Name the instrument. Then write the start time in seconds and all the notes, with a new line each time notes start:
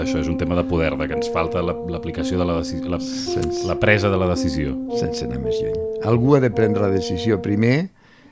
tuba
0.00 C4
1.10 A#3
2.16 C4
3.26 F4
4.33 C4
4.87 A#3
5.41 A3
6.52 A#3